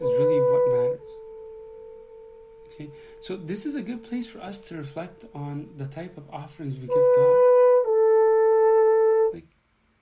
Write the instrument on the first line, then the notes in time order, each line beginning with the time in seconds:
horn
0.00 B4
0.98 A4
6.88 B4
7.84 A4